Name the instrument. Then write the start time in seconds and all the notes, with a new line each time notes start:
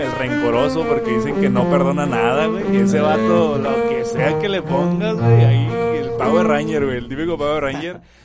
double bass
0.00 D#4
0.27 D4
0.54 C4
0.79 A#3
1.03 A3
1.33 G3
1.57 F3
2.09 A#3
2.35 A3
2.63 G3
3.12 A3
3.65 A#3
4.17 D#3
4.67 F3
5.18 A#2
5.68 A#3
6.23 A3